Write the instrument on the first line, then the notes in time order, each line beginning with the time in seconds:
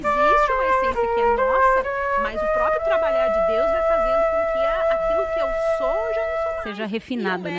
flute
0.03 D5
0.47 C5
0.94 A#4
1.36 C5
1.83 C#5
2.33 D#5
2.78 E5